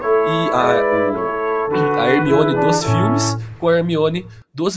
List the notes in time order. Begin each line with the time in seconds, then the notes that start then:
0.00 A3 E4 A4 C#5
0.57 G#3 B4 D5
1.12 A3 A4 C#5
1.68 D3 F#4 B4
2.25 E3 E4 G#4
2.55 D4
2.80 A2 C#4 E4 A4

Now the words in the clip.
e a, o, a Hermione dos filmes com a Hermione dos